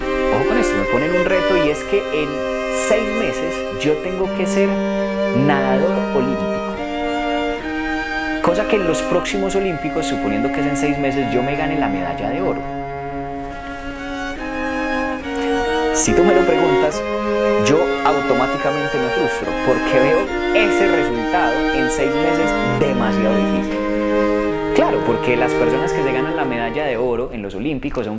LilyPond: <<
  \new Staff \with { instrumentName = "violin" } { \time 4/4 \tempo 4 = 71 c''4. d''8 dis''2~ | dis''4 d''2 dis''4 | f''4 g''4 dis''4 f''4~ | f''1~ |
f''8 fis''8 gis''4 fis''4 f''4 | dis''4 f''4 g''4 gis''4 | f''4 g''4 f''4 dis''4 | c''4 ais'2. | }
  \new Staff \with { instrumentName = "violin" } { \time 4/4 g'4 c''8 b'8 c''2~ | c''4 ais'2.~ | ais'2 gis'2~ | gis'1~ |
gis'2 ais'4 gis'8 ais'8 | c''4 cis''2 c''4 | ais'1~ | ais'8 gis'4. g'2 | }
  \new Staff \with { instrumentName = "viola" } { \time 4/4 dis'8 f'8 g'2.~ | g'1 | d'4 dis'2 cis'4~ | cis'1~ |
cis'4 dis'4 cis'8 dis'8 f'8 fis'8 | gis'2 ais'4 dis'4 | f'4 dis'4 d'4 dis'4~ | dis'1 | }
  \new Staff \with { instrumentName = "cello" } { \time 4/4 c'8 d'8 dis'8 d'8 c'2~ | c'4 g2. | ais4 dis'4 c'4 cis'4~ | cis'4 cis2. |
cis'4 c'4 ais4 cis'4 | gis4 cis'4 ais4 c'4 | d'4 dis'4 ais8 gis8 g4 | gis4 dis2. | }
>>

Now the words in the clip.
ojo con esto, me ponen un reto y es que en seis meses yo tengo que ser nadador olímpico. Cosa que en los próximos olímpicos, suponiendo que es en seis meses, yo me gane la medalla de oro. Si tú me lo preguntas, yo automáticamente me frustro porque veo ese resultado en seis meses demasiado difícil. Claro, porque las personas que se ganan la medalla de oro en los Olímpicos son